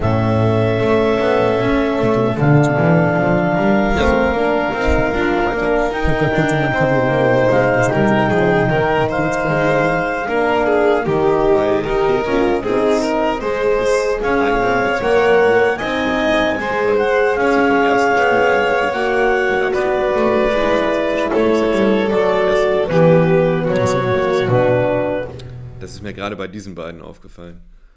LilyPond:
<<
  \new Staff \with { instrumentName = "clarinet" } { \time 4/4 \tempo 4 = 76 e''2. f''4~ | f''2.~ f''8 g''8~ | g''4. f''8 g''4. f''8~ | f''2 dis''2~ |
dis''2 f''4 fis''4 | gis''4. fis''8 f''2 | fis''4 d''2 cis''4 | d''4 b'4 cis''4 b'4 | }
  \new Staff \with { instrumentName = "violin" } { \time 4/4 a'1~ | a'8 ais'2.~ ais'8~ | ais'8 c''4. ais'8 gis'8 ais'8 c''8~ | c''4 ais'8 gis'8 g'4 ais'4 |
gis'8 ais'8 c''4 cis''2 | dis''4 c''4 cis''2~ | cis''4 b'2 a'4~ | a'4 g'4 fis'2 | }
  \new Staff \with { instrumentName = "horn" } { \time 4/4 cis'2. d'4~ | d'4 c'8 d'8 dis'8 f'8 d'8 dis'8~ | dis'1~ | dis'4 d'4 dis'4 g'8 f'8 |
dis'4 gis'2 ais'4 | dis'4 gis'2. | fis'2 e'2 | fis'4 b4. ais8 d'4 | }
  \new Staff \with { instrumentName = "double bass" } { \time 4/4 a,4 a8 b8 cis'8 a8 d8 e8 | f8 g8 a8 ais8 c'8 d'8 ais8 dis'8 | d'8 c'8 ais8 gis8 g8 f8 dis4 | gis4 ais4 dis4 dis'8 cis'8 |
c'4 gis4 cis'8 c'8 ais4 | c'4 gis4 cis'4 b4 | ais4 b8 a8 gis4 a8 g8 | fis4 e4 fis4 b,4 | }
>>